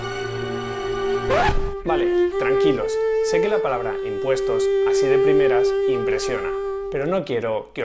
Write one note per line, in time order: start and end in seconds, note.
0.00 1.85 G4
1.85 2.31 F4
2.31 2.77 G4
2.79 3.67 A4
3.67 7.13 G4